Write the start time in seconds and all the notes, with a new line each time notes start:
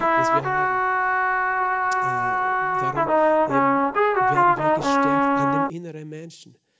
0.00 E4
0.44 F#4
2.95 E4
3.07 D#4
3.49 C#4
3.95 G#4
4.15 F#4
4.35 F4
4.57 D#4
4.83 C#4